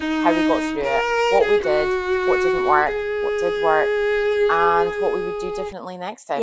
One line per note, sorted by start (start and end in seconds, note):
0.00 0.81 D#4
0.83 1.40 A#4
1.40 1.61 G#4
1.63 2.85 F#4
2.86 5.72 G#4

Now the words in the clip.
how we got through it, what we did, what didn't work, what did work, and what we would do differently next time.